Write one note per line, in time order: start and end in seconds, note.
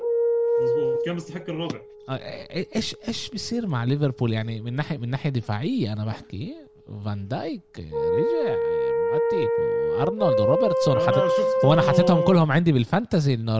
0.00 1.13 A#4
1.13 7.91 G#4
7.91 10.18 A#4
10.18 12.44 C5